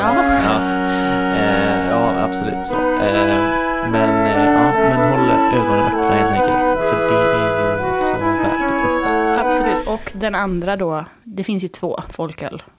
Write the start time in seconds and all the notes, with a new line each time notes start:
0.00 C#4 G#4 F5
0.42 F#3 A#4 F#5
2.67 B3 D#4 B4
3.07 E4 G#5
3.89 C#4 A4 E5
4.31 D4 F#5
4.73 A3 C#4 E5
4.94 B3 D4
5.12 C#4 E4 A5
5.50 B3 B4 G#5
5.90 A3 F#5
5.96 C#5
6.34 B3 D#4 B4
6.74 E3 G#4 E5
7.76 F#4 F#5
7.99 D#4
8.17 E4 G#5
8.36 D#4
8.59 C#4 C#5
8.80 B3
8.99 A3 F#5
9.39 B3 D#4 B4
9.63 A4